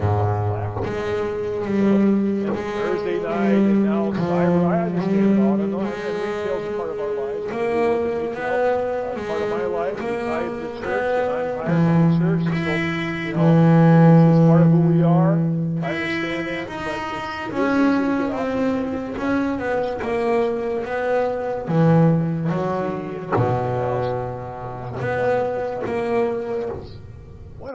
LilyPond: \new Staff \with { instrumentName = "double bass" } { \time 4/4 \tempo 4 = 72 gis,4 gis4 g4 gis4 | g4 f4 g4 gis4~ | gis4 ais4 b4 gis4 | ais4 b4 e4 e'4 |
e2. e'4 | dis'4 cis'4 c'4 cis'8 b8 | ais4 b4 e4 fis4 | b,2 b4 ais4 | }